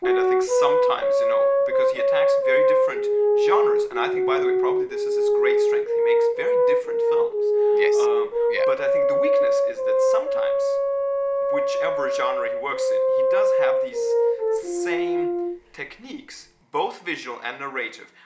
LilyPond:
\new Staff \with { instrumentName = "horn" } { \time 4/4 \tempo 4 = 123 fis'4 b'4 cis''4. c''8 | cis''4 c''4 gis'2 | fis'2 gis'2 | ais'4 b'4 ais'4 gis'4~ |
gis'4 ais'8 c''8 cis''2 | c''4 cis''2.~ | cis''2 c''2~ | c''8 ais'4 a'8 f'2 | }